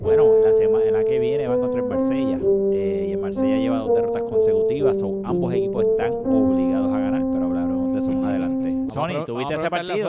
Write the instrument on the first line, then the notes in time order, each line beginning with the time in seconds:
tuba
0.02 A3
1.46 B3
1.91 C4
2.41 G3
3.35 C4
3.85 A#3
4.31 A3
4.78 G3
5.28 F3
5.52 G3
5.75 A3
5.99 A#3
6.24 C4